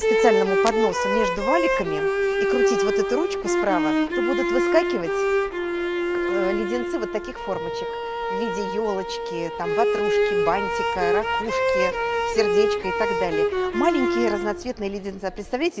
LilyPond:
\new Staff \with { instrumentName = "violin" } { \time 4/4 \tempo 4 = 131 a'4 g'8 a'8 b'4 c''4 | g'2.~ g'8 f'8 | dis'4 f'2 g'4 | f'1 |
ais'1~ | ais'4 gis'2 ais'4 | gis'8 ais'8 c''4 ais'4 gis'4 | ais'4 gis'8 fis'8 f'2 | }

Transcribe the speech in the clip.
специальному подносу между валиками и крутить вот эту ручку справа, то будут выскакивать э, леденцы вот таких формочек в виде елочки, там ватрушки, бантика, ракушки, сердечка и так далее. Маленькие разноцветные леденцы. Представляете,